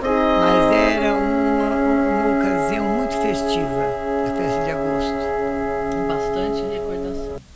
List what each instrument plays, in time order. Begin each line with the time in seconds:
0.00 bassoon C4, horn D#4, flute G#4, oboe D#5
0.93 bassoon C#4, horn C#4, oboe E5
2.80 bassoon C#3